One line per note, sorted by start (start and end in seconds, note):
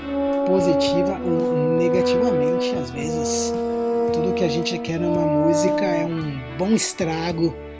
0.00 1.16 C#4
1.16 2.91 B3
2.93 4.95 A#3
4.95 6.12 D4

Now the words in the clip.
positiva ou negativamente, às vezes. Tudo que a gente quer numa música é um bom estrago,